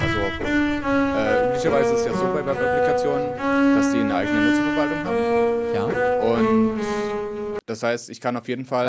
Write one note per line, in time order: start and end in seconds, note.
0.00 0.40 E4
0.43 0.82 D4
0.82 1.24 C#4
1.24 1.66 B3
1.69 2.11 A#3
2.11 2.54 F#3
2.54 3.37 B3
3.37 4.22 C#4
4.22 5.05 D4
5.05 5.90 A#3
5.93 6.35 B3
6.36 6.76 A3
6.76 7.59 G#3